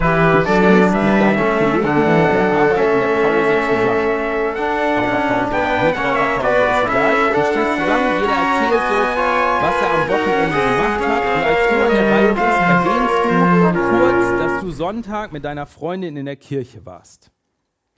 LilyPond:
<<
  \new Staff \with { instrumentName = "trumpet" } { \time 4/4 \tempo 4 = 131 b'4 d''4 e''2 | fis''2 e''2~ | e''2 fis''2 | g''4 fis''8 e''8 d''4 e''4 |
fis''2 ais''4 gis''4~ | gis''2 fis''2 | f''2 dis''4 f''4 | cis''4 c''4 ais'2 | }
  \new Staff \with { instrumentName = "viola" } { \time 4/4 g'4 a'4 b'4 a'4~ | a'1~ | a'1 | b'4 cis''4 b'4 a'4~ |
a'4 b'4 cis''4 dis''4 | cis''4 b'4 ais'4 dis''4 | cis''2. c''4~ | c''8 ais'4 a'8 f'2 | }
  \new Staff \with { instrumentName = "trombone" } { \time 4/4 e'4 d'2 cis'4 | d'2 cis'2~ | cis'2 d'2~ | d'4 cis'4 fis'4 e'4 |
d'8 e'8 fis'2. | f'2 fis'4 gis'4~ | gis'4 ais'2 f'4~ | f'4.~ f'16 dis'16 cis'2 | }
  \new Staff \with { instrumentName = "cello" } { \time 4/4 e4 fis4 g4 a4 | d8 e8 fis8 d8 a2~ | a2 d'4 cis'4 | b4 ais4 b4 cis'4 |
d'2 cis'4 b4~ | b4 ais4 dis'8 cis'8 c'8 gis8 | cis'8 c'8 ais8 gis8 g4 a8 f8 | ais4 f4 ais,2 | }
>>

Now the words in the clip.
du stehst mit deinen Kollegen bei der Arbeit in der Pause zusammen. Raucherpause oder auch nicht Raucherpause, ist egal. Du stehst zusammen, jeder erzählt so, was er am Wochenende gemacht hat. Und als du an der Reihe bist, erwähnst du kurz, dass du Sonntag mit deiner Freundin in der Kirche warst.